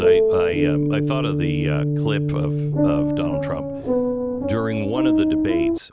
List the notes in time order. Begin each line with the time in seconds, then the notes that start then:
0.00 A3
0.52 D3
2.75 D4
3.28 C#4
3.86 B3
4.40 C#4
4.94 D#4
5.48 E4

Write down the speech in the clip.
I I um, I thought of the uh, clip of of Donald Trump during one of the debates